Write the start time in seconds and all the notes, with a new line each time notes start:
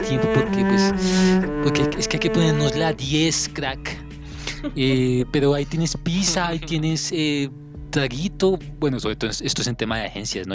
0.00 A3
0.46 G3
0.93 F#3
1.45 D3
1.95 A3
2.93 D3